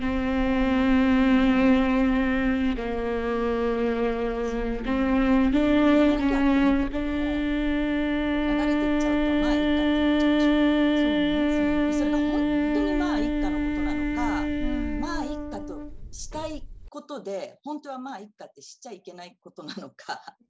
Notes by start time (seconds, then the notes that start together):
0.00 C4
2.76 A#3
4.85 C4
5.53 D4
6.19 C#4
6.92 D4